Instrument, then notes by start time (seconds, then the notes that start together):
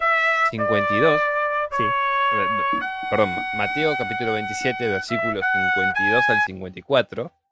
trumpet
0.00 E5
0.58 D5
1.71 C#5
2.80 F#5
5.08 E5
5.40 F#5
5.94 G#5